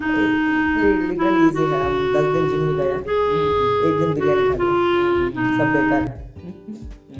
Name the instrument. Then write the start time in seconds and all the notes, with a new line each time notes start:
clarinet
0.00 D#4
1.16 E4
1.52 F#4
3.04 G#4
4.17 F#4
4.56 F4
5.32 D#4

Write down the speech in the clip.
लिटरली इजी है। हम दस दिन जिम नहीं गया हम्म। एक दिन बिरयानी खा लिया। हम्म। सब बेकार है।